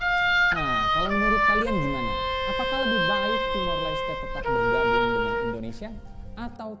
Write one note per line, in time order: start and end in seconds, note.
0.00 0.55 F5
0.55 1.09 D#5
1.09 1.65 D5
1.65 4.43 C5
4.44 5.55 A#4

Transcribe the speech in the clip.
Nah, kalau menurut kalian gimana? Apakah lebih baik Timor Leste tetap bergabung dengan Indonesia atau